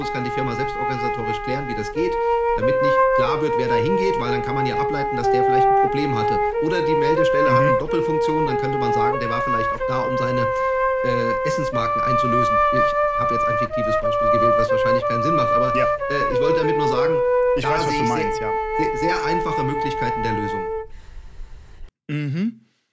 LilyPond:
\new Staff \with { instrumentName = "flute" } { \time 4/4 \tempo 4 = 92 gis'2. ais'4 | c''4 ais'4. gis'4. | g'4 gis'4 ais'4 c''4 | ais'4 gis'4 cis''4 c''4~ |
c''2 d''2~ | d''4 dis''8 d''4 c''8 d''4~ | d''8 cis''8 b'8 a'8 b'4 a'4~ | a'1 | }